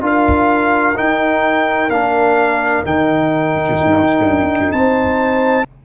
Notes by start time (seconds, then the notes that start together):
0.00 D4 F4 A#4 F5
0.95 D#4 G5
1.89 A#3 D4 F5
2.84 D#3 D#4 G5
3.80 D#4
4.24 D4
4.71 C4 C5 A5